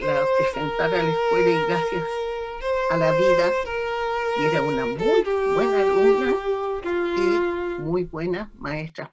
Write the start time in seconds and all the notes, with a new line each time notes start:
0.00 C5
0.52 A#4
2.61 C5
3.65 A#4
4.98 A4
5.24 G4
6.83 F4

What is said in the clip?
la presentara a la escuela y gracias a la vida, y era una muy buena alumna y muy buena maestra